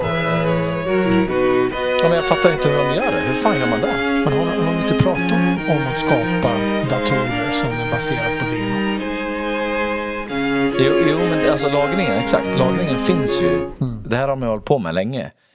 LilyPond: <<
  \new Staff \with { instrumentName = "violin" } { \time 4/4 \tempo 4 = 140 e''4 cis''2 b'4 | dis''4 fis''4 dis''4 gis''4 | fis''4 f''4 dis''2 | gis''4 g''2 dis''4 |
f''2 g''2 | ais''4 gis''2. | f''4 cis''4 dis''4 f''4~ | f''4 dis''2 cis''4 | }
  \new Staff \with { instrumentName = "violin" } { \time 4/4 b'2 ais'4 fis'4 | b'4 cis''4 b'4 gis'4~ | gis'1~ | gis'4 ais'2. |
c''4 ais'2.~ | ais'4 c''2. | gis'1 | ais'2 gis'2 | }
  \new Staff \with { instrumentName = "viola" } { \time 4/4 gis'2 fis'8 e'8 dis'4 | fis'2. dis'4~ | dis'4 cis'4 c'2 | cis'4 dis'2.~ |
dis'4 d'4 dis'2~ | dis'1 | cis'4 f'4 dis'4 cis'4~ | cis'2 c'4 f'4 | }
  \new Staff \with { instrumentName = "cello" } { \time 4/4 e2 fis4 b,4 | b4 ais4 b4 c'4~ | c'4 cis'4 gis2 | f4 dis4. f8 g4 |
gis4 ais4 dis2 | g4 gis2. | cis4 cis'4 c'4 cis'8 c'8 | ais8 gis8 fis4 gis4 cis4 | }
>>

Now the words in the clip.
eh, minnen. Ja, men jag fattar inte hur de gör det. Hur fan gör man det? Men har, har de inte pratat om, om att skapa datorer som är baserat på DNA? Jo, jo men alltså lagringen, exakt. Lagringen finns ju. Det här har man ju hållit på med länge.